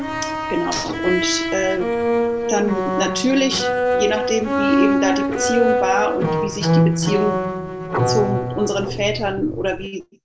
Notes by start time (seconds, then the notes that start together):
0.00 D#4
0.93 E4
1.79 A#3
2.68 F#3
3.57 B3
4.44 C#4
5.34 B3
6.22 D#3
6.63 E3
7.05 F#3
7.97 B2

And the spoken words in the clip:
genau. Und äh, dann natürlich, je nachdem, wie eben da die Beziehung war und wie sich die Beziehung zu unseren Vätern oder wie